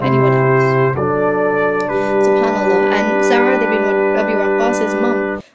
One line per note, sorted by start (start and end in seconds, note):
0.00 0.94 C3
0.00 0.94 E4
0.00 0.93 G4
0.00 0.95 C5
0.93 1.88 F#3
0.93 5.41 D4
0.93 1.87 A4
0.93 1.88 D5
1.88 5.40 G3
1.88 5.41 G4
1.88 5.40 B4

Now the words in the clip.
anyone else. Subhanallah. And Sa'ad ibn Abi Waqqas' mum